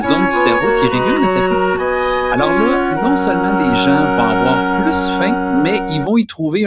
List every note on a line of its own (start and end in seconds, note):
0.00 0.32 C#4
0.00 0.29 E4
0.00 0.89 C#5
0.00 0.59 G#5
0.29 0.61 B3
0.29 0.59 F4
0.59 0.91 A#3
0.59 2.37 F#4
0.59 1.77 A#5
0.89 1.21 G#3
0.89 1.19 B4
1.21 1.77 F#3
1.21 1.49 C#5
1.49 1.78 A#4
1.77 2.36 B3
1.77 2.36 D#5
1.77 2.66 G#5
2.36 2.99 C#4
2.36 2.96 F4
2.36 2.95 C#5
2.69 6.07 F#5
2.95 6.07 F#3
2.95 6.07 C#4
2.95 6.07 A#4